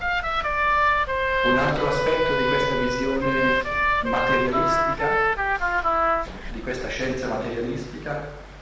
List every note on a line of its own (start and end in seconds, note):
0.00 0.22 F5
0.22 0.43 E5
0.43 1.07 D5
1.07 1.73 C5
1.76 3.20 B4
3.20 3.64 C5
3.64 4.04 D5
4.04 4.48 C5
4.51 4.95 E4
4.98 5.36 A4
5.36 5.58 G4
5.59 5.81 F4
5.83 6.27 E4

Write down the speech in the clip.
Un altro aspetto di questa visione materialistica di questa scienza materialistica,